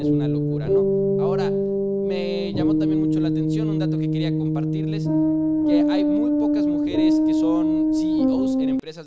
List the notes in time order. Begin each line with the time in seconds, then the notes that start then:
0.00 D3
0.66 G3
2.55 D#3
5.05 D#4
5.63 D4
6.93 D#4
8.18 C4